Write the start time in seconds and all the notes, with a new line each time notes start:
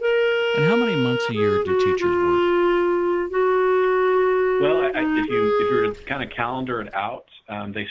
0.00 A#4
1.34 G#4
1.64 F#4
1.98 F4
3.30 F#4
4.92 D#4
5.27 G#4